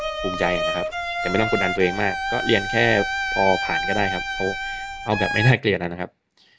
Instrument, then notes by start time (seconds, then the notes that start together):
violin
0.00 D#5
0.91 F5
1.79 G5
5.11 G#5